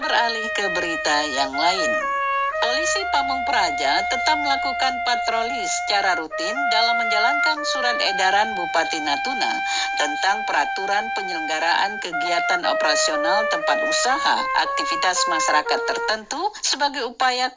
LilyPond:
\new Staff \with { instrumentName = "trumpet" } { \time 4/4 \tempo 4 = 119 dis''2. f''8 dis''8 | cis''4 dis''4 f''2~ | f''1~ | f''8 dis''8 f''2 d''4 |
g''1~ | g''1 | f''4 dis''4 d''4 dis''4 | cis''8 c''8 cis''4 c''4 ais'4 | }